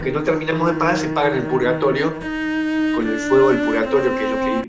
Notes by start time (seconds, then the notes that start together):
0.00 D#3
2.21 D#4
3.03 D4
3.83 C4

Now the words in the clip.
que no terminamos de pagar se paga en el purgatorio, con el fuego del purgatorio, que es lo que